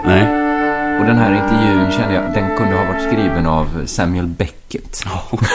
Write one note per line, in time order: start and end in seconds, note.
0.00 2.86 D4
0.00 0.57 D4
0.00 1.15 A4
0.00 1.16 F#5
0.57 1.15 D3
1.15 2.31 G3
1.15 2.29 A#4
1.15 1.73 G5
1.74 3.46 E5
2.31 3.46 A3
2.31 3.16 A4
2.87 3.44 C#4
3.16 3.44 G4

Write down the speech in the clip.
Nej. Och den här intervjun kände jag, den kunde ha varit skriven av Samuel Beckett.